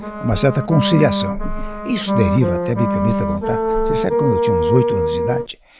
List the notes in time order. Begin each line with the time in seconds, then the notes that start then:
0.00 G#3
0.68 G3
1.38 G#3
2.05 G3
2.39 F3
2.74 G3
3.40 A3
4.08 A#3